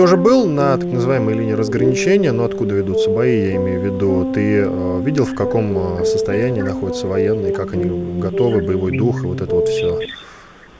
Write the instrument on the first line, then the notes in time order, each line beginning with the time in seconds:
tuba
0.01 C4
0.58 F3
1.13 C4
1.76 G3
2.90 A3
3.51 B3
4.06 C4
5.41 B3
5.68 G3
5.98 A3
6.28 B3
6.56 C4
6.84 B3
7.12 A3
7.41 G3
7.73 F3
8.31 G3
8.88 C3
9.47 A3